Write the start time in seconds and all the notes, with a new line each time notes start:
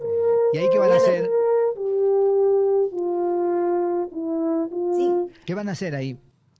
0.00 A#4
0.57 C5
1.16 A#4
1.75 G4
2.91 F4
4.11 E4
4.71 F4